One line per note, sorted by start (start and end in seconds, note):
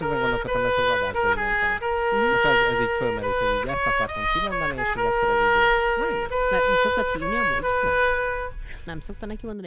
0.00 0.44 A#4
0.47 1.13 B4
1.14 1.36 A#4
1.36 1.80 G#4
1.81 3.21 A#4
3.21 3.66 B4
3.67 4.07 C#5
4.07 4.50 D#5
4.50 4.72 C#5
4.77 4.96 G#4
4.96 6.28 A#4
6.30 7.18 B4
7.20 7.62 C#5
7.62 8.50 B4